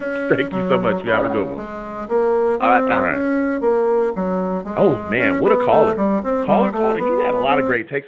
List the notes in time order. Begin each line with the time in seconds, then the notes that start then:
0.00 C#4
0.51 F#3
1.05 C#3
1.56 G#3
2.08 A#3
2.59 C4
3.10 C#4
3.60 A#3
4.15 F#3
4.64 G#3
5.16 C#4
5.43 B3
5.69 A3
5.96 G3
6.23 C4
6.46 G3
6.71 A3
6.97 B3
7.47 C4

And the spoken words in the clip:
Thank you so much. You have All a good one. All right, pal. All right. Oh man, what a caller! Caller, caller. He had a lot of great takes.